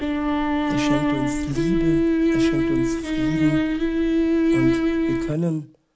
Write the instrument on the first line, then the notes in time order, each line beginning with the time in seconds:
viola
0.00 D4
1.55 E4
3.03 D#4
3.79 E4